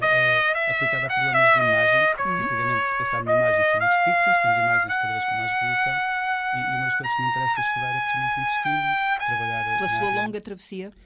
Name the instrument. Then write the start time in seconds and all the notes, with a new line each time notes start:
trumpet
0.01 D#5
0.54 E5
1.09 F#5
1.34 E5
1.60 D#5
2.17 C#5
3.26 D#5
3.80 F5
4.88 F#5
7.03 A#5
7.56 G#5
8.64 G5
9.19 G#5